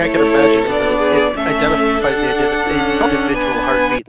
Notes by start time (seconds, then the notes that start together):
0.00 A3 E4 A4 C#5
0.67 B3 D4 D5
0.97 G#4
1.34 A3 C#4 A4 E5
1.99 D4 F#5
2.68 C#4
3.33 B3 B4 G#5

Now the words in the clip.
I could imagine is that it, it identifies the identi- individual heartbeat